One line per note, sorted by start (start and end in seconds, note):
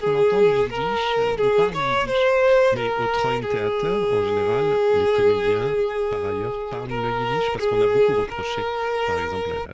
0.00 0.69 G#4
0.70 1.37 A#4
1.37 1.71 G#4
1.74 2.07 C#5
2.07 2.76 C5
2.76 3.41 A#4
3.41 6.86 G#4
6.89 7.58 A#4
7.59 8.28 G#4
8.29 9.66 A#4